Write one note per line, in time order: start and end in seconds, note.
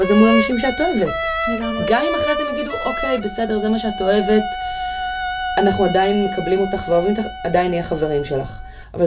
0.01 0.50 C#5
0.50 1.04 F#5
1.06 1.59 E5
1.61 2.68 D5
2.69 3.20 E5
3.20 8.83 F#5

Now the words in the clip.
הזה מול אנשים שאת אוהבת. לגמרי. גם אם אחרי זה הם יגידו, אוקיי, בסדר, זה מה שאת אוהבת, אנחנו עדיין מקבלים אותך ואוהבים אותך, עדיין נהיה חברים שלך. אבל